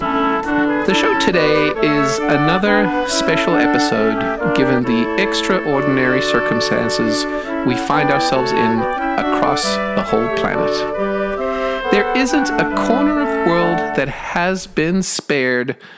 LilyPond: <<
  \new Staff \with { instrumentName = "flute" } { \time 4/4 \tempo 4 = 137 a'4. b'8 a'4 d''4 | e''4 fis''4 g''8 fis''8 e''4 | fis''4 e''4 d''4 cis''4~ | cis''4 d''2.~ |
d''4 e''8 fis''8 g''4 a''4 | g''4 fis''4 e''2 | d''2 e''4 fis''4 | g''8 fis''8 e''2 fis''4 | }
  \new Staff \with { instrumentName = "oboe" } { \time 4/4 e'4 fis'8 gis'8 a'4 b'4 | cis''4 d''4 b'4. a'8~ | a'4. g'8 f'8 g'8 a'4~ | a'1~ |
a'2 d''4 cis''4 | d''8 e''4 d''4. cis''4 | a'4 b'4 c''2 | fis'4 b'4 a'2 | }
  \new Staff \with { instrumentName = "clarinet" } { \time 4/4 cis'4 d'4 e'4 fis'8 g'8 | a'2 d'4 e'4 | d'4 cis'4 d'4 e'4~ | e'4 fis'2.~ |
fis'4 e'4 d'8 e'8 fis'4~ | fis'8 e'8 fis'8 a'8 b'4 a'8 g'8 | fis'4 g'2 a'4 | d'2 cis'4 a4 | }
  \new Staff \with { instrumentName = "bassoon" } { \time 4/4 a4 d4 d'8 cis'8 b4 | a4 d'4 b4 cis'4 | d'4 a4 ais4 a4~ | a4 d2. |
d'4 cis'4 b4 a4 | b8 cis'8 d'4 g4 a4 | d4 g4 c'4 b4~ | b8 a8 g4 a4 d4 | }
>>